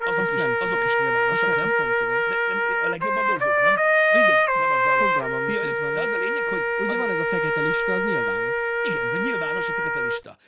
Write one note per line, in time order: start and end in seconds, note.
0.00 2.96 A#4
3.01 3.38 C5
3.40 3.76 D5
3.76 4.47 D#5
4.47 5.21 C5
5.22 10.22 A#4